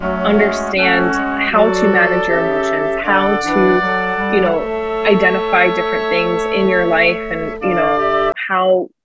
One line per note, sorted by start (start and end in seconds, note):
0.00 0.37 F#3
0.00 0.75 A3
0.00 0.74 C#4
0.00 0.76 F#4
0.37 0.75 G#3
0.75 1.13 A3
0.75 1.51 C#4
0.75 1.53 F#4
0.75 1.52 C#5
1.13 1.51 G#3
1.51 2.26 F#3
1.51 2.26 F#4
1.51 3.03 A4
1.51 2.28 D5
2.26 3.02 C#3
2.26 3.02 G4
2.26 3.03 E5
3.02 3.40 D3
3.02 3.42 A4
3.02 4.52 D5
3.02 4.55 F#5
3.42 3.80 E3
3.42 3.79 D4
3.79 4.17 F#3
3.79 7.96 A4
4.17 4.55 G3
4.52 7.60 A3
4.52 7.56 C#5
4.52 7.59 E5
7.60 8.32 D3
7.60 8.32 D5
7.60 7.98 F5
7.96 8.32 G4
7.96 8.32 E5